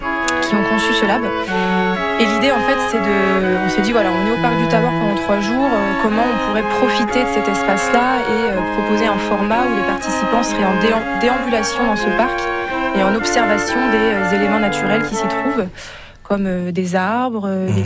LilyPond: <<
  \new Staff \with { instrumentName = "trumpet" } { \time 4/4 \tempo 4 = 123 cis''2. fis''4 | e''4 gis''4 e''4 fis''4 | gis''2.~ gis''8 a''8~ | a''8 gis''2 f''4.~ |
f''8 fis''4 gis''2~ gis''8~ | gis''2~ gis''8 f''4 g''8 | gis''4 g''2 f''4 | g''4 f''2 e''4 | }
  \new Staff \with { instrumentName = "oboe" } { \time 4/4 gis'4 a'4. b'8 cis''4~ | cis''4 dis''4 cis''4 b'4~ | b'2.~ b'8 cis''8~ | cis''8 dis''4 c''4 cis''4.~ |
cis''4. c''2 cis''8~ | cis''8 dis''4 c''4 gis'4 cis''8~ | cis''8 c''8 cis''4 c''8 ais'8 a'4~ | a'2 gis'4 a'4 | }
  \new Staff \with { instrumentName = "saxophone" } { \time 4/4 e'2. a'4 | gis'2. fis'4 | e'1~ | e'8 dis'4 gis'2~ gis'8~ |
gis'8 ais'4 dis'2 f'8~ | f'8 dis'2 cis'4. | c'8 f'4. e'4 f'4 | e'4 d'8 cis'8 b4 cis'4 | }
  \new Staff \with { instrumentName = "cello" } { \time 4/4 cis'8 b8 a2 fis4 | cis'4 c'4 cis'4 dis'4 | e'4 e4. e'4 cis'8~ | cis'8 c'4 gis4 cis'4. |
c'8 ais4 gis2 cis'8~ | cis'8 c'4 gis4 cis'8 c'8 ais8~ | ais8 gis8 ais4 c'4 d'4 | cis'4 d'4 d4 a4 | }
>>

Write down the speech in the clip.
qui ont conçu ce lab. Et l'idée, en fait, c'est de, on s'est dit voilà, on est au parc du Tabor pendant trois jours, euh, comment on pourrait profiter de cet espace-là et euh, proposer un format où les participants seraient en déambulation dans ce parc et en observation des euh, éléments naturels qui s'y trouvent, comme des arbres, des mmh.